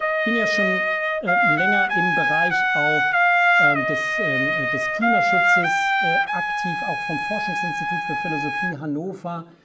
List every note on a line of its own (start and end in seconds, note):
0.00 1.23 D#5
1.26 1.57 F5
1.57 1.88 F#5
1.89 2.50 G#5
2.50 3.12 F#5
3.12 3.75 F5
3.75 5.00 D#5
5.01 5.63 F5
5.63 6.25 G5
6.26 8.73 G#5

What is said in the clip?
bin ja schon äh, länger im Bereich auch des, ähm, des Klimaschutzes äh, aktiv, auch vom Forschungsinstitut für Philosophie Hannover